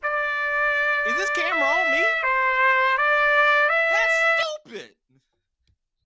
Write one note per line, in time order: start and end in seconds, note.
0.02 1.51 D5
1.51 2.23 E5
2.23 2.97 C5
2.97 3.69 D5
3.69 4.43 E5